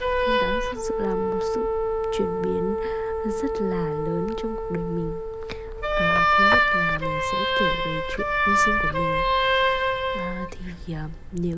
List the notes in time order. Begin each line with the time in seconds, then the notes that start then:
0.00 B4
0.75 A4
5.82 D5
7.01 C5
8.17 D5
8.93 C5